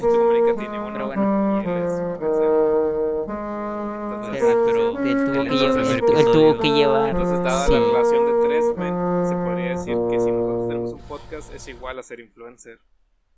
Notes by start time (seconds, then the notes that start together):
0.00 A#3
0.55 G#3
1.14 G3
1.63 F3
2.19 D#3
3.26 G#3
4.38 A#3
4.92 C#4
5.47 C4
6.00 A#3
6.57 A3
7.10 F3
7.65 A#3
8.76 F3
9.85 A#2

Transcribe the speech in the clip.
Luisito Comunica tiene uno Pero bueno. y él es influencer. Entonces, Pues Pero sí, antes pero él, tuvo que, entonces- él, él tuvo llevar... entonces, dada la relación de tres men, se podría decir que si nosotros tenemos un podcast es igual a ser influencer.